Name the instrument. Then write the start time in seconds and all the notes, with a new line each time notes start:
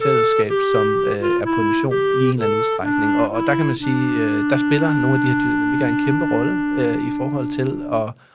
clarinet
0.00 A4
0.47 G4
1.19 F4
1.42 E4
1.87 G4
2.37 A4
2.81 D4
3.30 E4
3.79 D4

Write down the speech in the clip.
fællesskab, som øh, er på en mission i en eller anden udstrækning. Og, og der kan man sige, øh, der spiller nogle af de her dynamikker en kæmpe rolle øh, i forhold til at,